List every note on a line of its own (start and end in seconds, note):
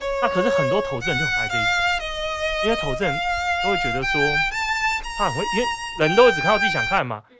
0.00 1.00 C#5
1.00 1.49 F#5
1.49 1.99 F5
1.99 2.99 D#5
3.02 4.01 F5
4.01 4.51 G5
4.51 5.01 A5
5.03 6.00 A#5
6.00 6.99 G5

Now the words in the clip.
那可是很多投资人就很爱这一种，因为投资人都会觉得说他很会，因为人都会只看到自己想看嘛。